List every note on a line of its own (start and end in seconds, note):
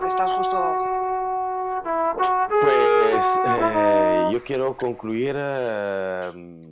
0.00 1.84 F#4
1.84 2.15 E4
2.18 2.49 F#4
2.50 3.11 G#4
3.11 3.58 F#4
3.59 3.73 E4
3.73 4.35 D#4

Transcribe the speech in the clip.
que estás justo. Pues eh, yo quiero concluir, eh,